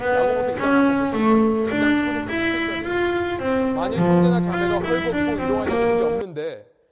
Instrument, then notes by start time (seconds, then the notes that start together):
double bass
0.00 B3
0.59 C#4
1.12 A3
1.70 D4
2.28 E4
2.84 F4
3.39 C4
3.96 F3
4.52 F4
4.84 E4
5.12 D4
5.37 C4
5.68 A#3